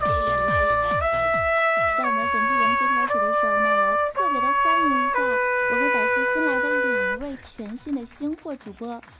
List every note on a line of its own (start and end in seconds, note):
0.00 1.00 D5
1.00 2.03 E5
2.03 3.06 C#5
3.08 4.12 D5
4.15 5.14 C#5
5.14 7.21 B4